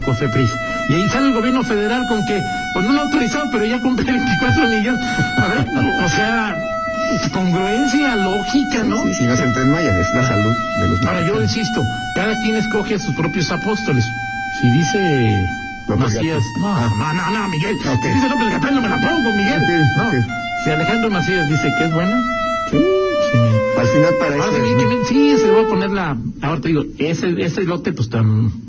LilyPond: \new Staff \with { instrumentName = "violin" } { \time 4/4 \tempo 4 = 74 e''2 fis''2~ | fis''4 g''4 fis''4 g''4 | e''4 fis''2 e''4~ | e''2 fis''2 |
g''1 | ais''2 a''4 g''4~ | g''4 f''4 g''8 f''8 e''4 | d''4 c''4 b'4 a'4 | }